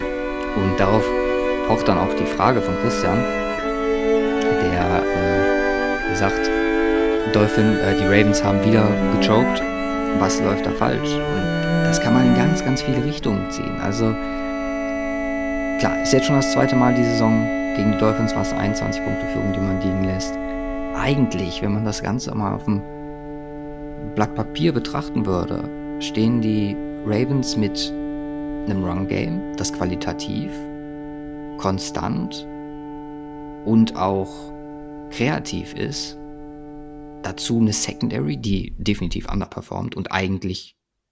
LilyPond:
<<
  \new Staff \with { instrumentName = "violin" } { \time 4/4 \tempo 4 = 50 b'2 e''4. fis''8 | g''2 fis''4 e''4~ | e''4 fis''2 e''4~ | e''1~ |
e''2~ e''8 fis''4.~ | fis''1~ | fis''1~ | fis''1 | }
  \new Staff \with { instrumentName = "violin" } { \time 4/4 fis'2 b'4 a'4 | g'4 a'2 b'4 | a'1~ | a'1~ |
a'1~ | a'1~ | a'1~ | a'1 | }
  \new Staff \with { instrumentName = "viola" } { \time 4/4 d'2. cis'4 | d'4 e'4. d'4 cis'16 b16 | cis'4 d'2 cis'4~ | cis'1~ |
cis'2~ cis'8 d'4.~ | d'1~ | d'1~ | d'1 | }
  \new Staff \with { instrumentName = "cello" } { \time 4/4 b4. a8 gis4 a4 | b4 cis'4 d'4 g4 | a4 d8 e8 fis8 d8 a4~ | a1~ |
a2~ a8 d4.~ | d1~ | d1~ | d1 | }
>>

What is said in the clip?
Und darauf pocht dann auch die Frage von Christian, der äh, hier sagt, Dolphin, äh, die Ravens haben wieder gechoked. Was läuft da falsch? Und das kann man in ganz, ganz viele Richtungen ziehen. Also klar, ist jetzt schon das zweite Mal die Saison. Gegen die Dolphins war es 21 Punkte Führung, die man liegen lässt. Eigentlich, wenn man das Ganze mal auf dem Blatt Papier betrachten würde, stehen die Ravens mit einem Run-Game, das qualitativ, konstant und auch kreativ ist. Dazu eine Secondary, die definitiv underperformt und eigentlich